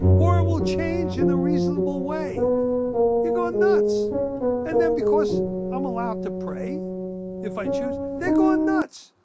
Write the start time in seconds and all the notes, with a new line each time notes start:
0.00 F#2
0.59 F#3
1.19 F3
1.75 F#3
2.36 B3
2.93 A#3
3.52 G#3
4.11 C#4
4.40 B3
4.72 A#3
4.99 G#3
5.30 F#3
7.64 C#4
8.26 D#4